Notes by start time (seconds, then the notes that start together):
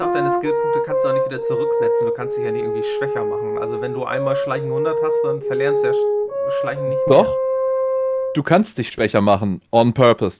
0.00 F4
0.43 A#4
0.87 C5
1.34 A#4
2.19 G#4
4.07 C#5
4.52 A#4
5.40 G#4
6.28 C#5
6.74 C5